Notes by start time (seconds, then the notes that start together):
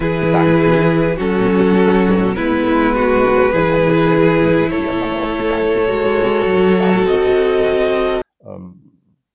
0.00 E3 E4 G#4 B4
1.16 F#3 C#4 F#4 A4
2.35 G#3 B3 E4 B4
2.95 F#4
3.51 E3 E4 G#4
4.70 A3 A4 C#5
5.87 G#3 F#4
6.45 F#3
7.04 C4 D#5